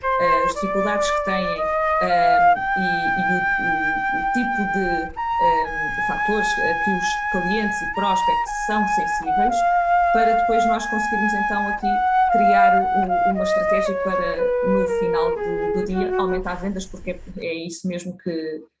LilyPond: \new Staff \with { instrumentName = "flute" } { \time 4/4 \tempo 4 = 117 c''4 d''2 dis''4 | f''4 g''2.~ | g''2 ais''4 gis''4~ | gis''2.~ gis''8 ais''8~ |
ais''8 gis''4. fis''8 f''4.~ | f''4 gis''2 fis''4 | f''4 fis''8 f''8 dis''4 cis''4 | b'4 ais'4 gis'4 fis'4 | }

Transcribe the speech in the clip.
uh, as dificuldades que têm e, e o, o, o, tipo de um, fatores a que os clientes e prospects são sensíveis, para depois nós conseguirmos então aqui criar o, uma estratégia para, no final do, do, dia, aumentar vendas, porque é, isso mesmo que